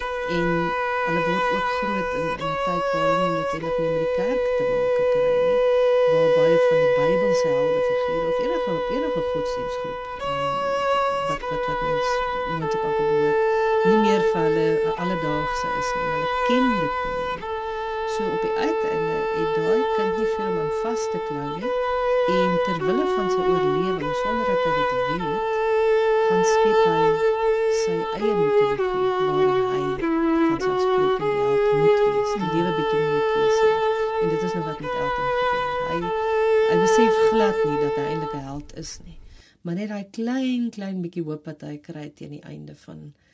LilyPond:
\new Staff \with { instrumentName = "violin" } { \time 4/4 \tempo 4 = 50 b'2 cis''4 b'4~ | b'1~ | b'8 cis''4 b'4 a'4.~ | a'8 b'2 a'4.~ |
a'2 b'4 fis'4 | b'4 a'2~ a'8 gis'8 | fis'4 e'8 fis'8 gis'4 a'4~ | a'4 b'4 a'2 | }